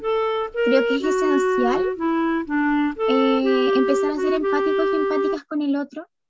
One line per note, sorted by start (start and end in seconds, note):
0.00 0.49 A4
0.53 1.00 A#4
1.00 1.96 F#4
1.96 2.45 E4
2.45 2.94 D4
2.95 3.42 A4
3.42 4.14 G4
4.14 4.38 F#4
4.40 5.38 G4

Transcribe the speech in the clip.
creo que es esencial eh, empezar a ser empáticos y empáticas con el otro,